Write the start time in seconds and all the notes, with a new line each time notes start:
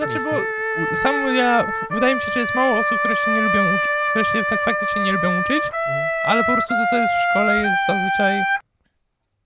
0.00 A4
1.90 D5
5.71 E5
6.68 F5
7.63 G5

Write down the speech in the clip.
znaczy, miejsce. bo sam ja, wydaje mi się, że jest mało osób, które się nie lubią uczyć, które się tak faktycznie nie lubią uczyć, Mhm. ale po prostu to, co jest w szkole jest zazwyczaj